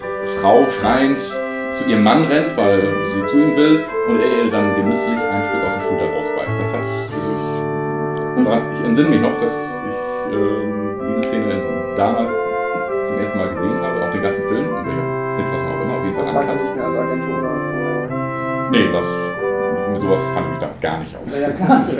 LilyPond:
<<
  \new Staff \with { instrumentName = "trumpet" } { \time 4/4 \tempo 4 = 93 d''2 e''2 | d''4 e''4 c''4 d''8 e''8 | f''4 e''2 d''4~ | d''1~ |
d''4 e''2 f''4 | e''4 d''2 c''4~ | c''4 b'4 c''4 d''4 | e''4 d''2 c''4 | }
  \new Staff \with { instrumentName = "horn" } { \time 4/4 b'2 c''2 | b'2 a'4 g'4 | a'8 ais'8 g'8 ais'8 a'8 g'8 fis'4~ | fis'2 a'4 b'4~ |
b'4 c''2.~ | c''2 b'4 g'4~ | g'2. f'4 | e'4 a'4 g'2 | }
  \new Staff \with { instrumentName = "trombone" } { \time 4/4 g'1~ | g'4 e'2 d'4~ | d'2 cis'4 a4~ | a2 fis'2 |
g'2. f'4 | g'4 a'4 g'8. f'16 e'4~ | e'4 d'4 c'4. b8 | c'2 b4 e'4 | }
  \new Staff \with { instrumentName = "tuba" } { \time 4/4 g2 c'2 | g4 gis4 a4 ais4 | a8 g8 a4 a,4 d4~ | d2 d'4 b4 |
g4 c'4 b4 a4 | g4 f4 g4 c4~ | c4 g4 e4 d4 | c4 f4 g4 c4 | }
>>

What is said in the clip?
Frau schreiend zu ihrem Mann rennt, weil Mhm. sie zu ihm will und er ihr dann genüsslich ein Stück aus der Schulter rausbeißt. Das hat ich, da, ich entsinne mich noch, dass ich ähm, diese Szene damals zum ersten Mal gesehen habe, auch den ganzen Film, in welcher Schnittfassung auch immer, auf jeden Fall Das weißt du nicht mehr, also Argento oder Romero. Nee, das, mit sowas kann ich mich damals gar nicht aus. Ja, ja, klar.